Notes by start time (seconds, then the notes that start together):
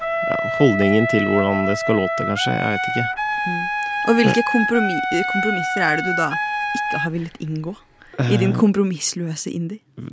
0.00 E5
2.35 F#5
3.16 G#5
4.73 F#5
6.29 G#5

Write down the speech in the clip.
ja, holdningen til hvordan det skal låte, kanskje. Jeg vet ikke. Og hvilke kompromi kompromisser er det du da ikke har villet inngå? I din kompromissløse indie?